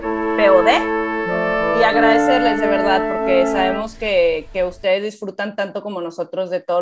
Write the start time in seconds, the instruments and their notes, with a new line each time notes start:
0.00 bassoon A3, clarinet E4, oboe A4, flute C#5
1.24 bassoon F3, clarinet A3, flute D5
1.58 bassoon E3
1.89 bassoon D3, clarinet D4, flute F5
2.55 bassoon A3, flute E5
3.16 clarinet C#4
3.52 oboe G4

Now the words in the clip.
POD, y agradecerles de verdad porque sabemos que, que, ustedes disfrutan tanto como nosotros de todo